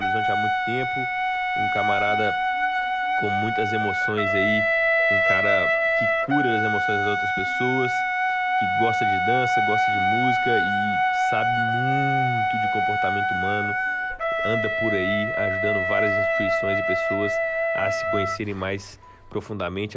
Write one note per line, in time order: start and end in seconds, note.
0.00 4.16 F#5
4.16 6.27 E5
6.29 14.19 F#5
14.19 18.40 E5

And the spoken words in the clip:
Horizonte há muito tempo. Um camarada com muitas emoções aí, um cara que cura as emoções das outras pessoas, que gosta de dança, gosta de música e sabe muito de comportamento humano. Anda por aí ajudando várias instituições e pessoas a se conhecerem mais profundamente,